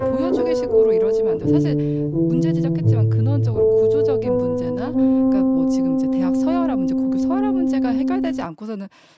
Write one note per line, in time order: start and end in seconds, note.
0.00 0.35 C4
0.36 0.69 B3
0.69 1.39 A3
1.43 2.12 D3
2.12 2.83 E3
2.83 3.53 A2
3.55 4.23 A3
4.23 4.93 B3
4.93 8.46 C4